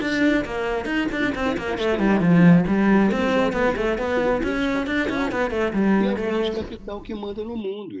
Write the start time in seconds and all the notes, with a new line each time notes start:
0.00 D4
0.45 A#3
0.85 D#4
1.11 D4
1.35 C4
1.57 A#3
1.77 A3
1.99 G3
2.20 F3
2.67 G3
3.11 C4
3.52 B3
3.76 A3
3.97 B3
4.43 C#4
4.86 D4
5.09 C#4
5.31 B3
5.50 A3
5.73 G3
6.16 A3